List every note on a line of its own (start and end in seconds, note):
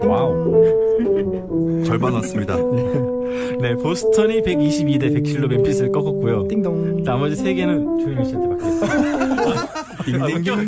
0.00 0.50 B3
0.51 1.01 A3
1.04 1.24 G3
1.24 1.49 F#3
1.50 2.00 E3
2.00 2.50 F#3
2.51 4.01 B3
4.01 4.51 A3
4.51 5.00 D4
5.00 5.50 D3
5.51 7.37 G3
7.37 7.60 C4
7.60 7.85 D4
7.85 8.10 E4
8.16 8.35 C4
8.35 8.60 F4
8.62 8.87 E4
8.90 9.15 D4
9.15 9.37 C4
9.37 9.62 A#3